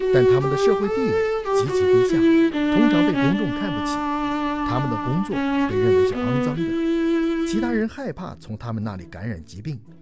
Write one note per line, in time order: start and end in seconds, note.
0.00 0.41 F#4
0.41 0.82 G4
0.82 1.44 A4
1.44 1.65 G4
1.68 2.09 F#4
2.09 2.50 E4
2.52 3.13 D4
3.13 3.32 C#4
3.32 5.30 D4
5.32 5.70 C#4
5.70 6.11 F#4
6.13 6.55 B3
6.56 7.81 E4